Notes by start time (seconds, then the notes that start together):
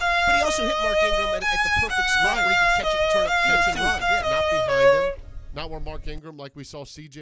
0.00 F5
0.44 D#5
1.41 G#5
1.89 F#5
2.35 F5
2.82 D#5
3.27 F5
3.76 F#5
4.00 F5
4.22 D#5
4.68 C#5